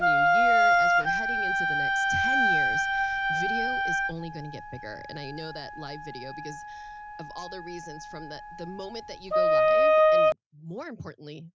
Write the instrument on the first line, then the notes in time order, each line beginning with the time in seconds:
clarinet
0.00 F5
1.04 G5
4.11 G#5
9.30 D#5